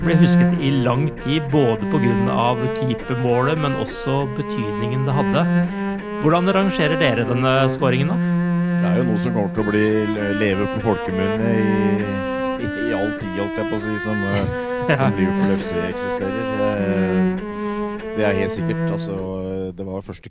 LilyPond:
\new Staff \with { instrumentName = "cello" } { \time 4/4 \tempo 4 = 100 f4 ais,4 ais8 a8 g4 | a4 ais8 b8 c'8 ais8 gis4~ | gis8 g8 f8 g8 gis8 ais8 c'4 | c4 f2. |
f'8 e'8 d'8 c'8 ais8 a8 g4 | c'4 d'4 e'4 f'4 | b4 g4 a8 b8 c'4 | fis4 gis4 a4 e4 | }